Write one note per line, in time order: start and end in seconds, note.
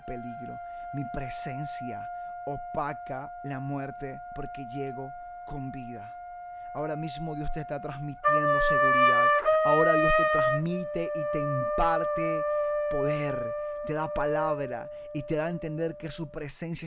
0.00 8.23 F5
8.23 9.41 D5
9.44 10.60 D#5
10.60 16.48 D5